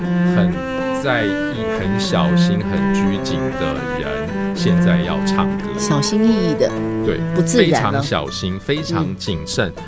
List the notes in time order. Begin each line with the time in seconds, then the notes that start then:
0.00 F3
0.53 C4
1.05 D4
1.55 A3
1.82 G3
2.07 F3
2.61 G3
3.13 C3
3.52 C4
3.76 B3
4.03 A3
4.29 G3
4.57 F3
5.06 G3
5.61 G#3
6.12 A3
6.61 A2
7.15 E3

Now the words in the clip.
很在意、很小心、很拘谨的人，现在要唱歌，小心翼翼的，对，不自非然非常小心、非常谨慎，